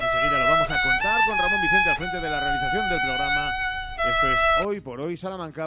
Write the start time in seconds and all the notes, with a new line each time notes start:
0.00 E5
0.69 F#5
1.00 A5
1.31 G#5
2.00 F#5
3.97 E5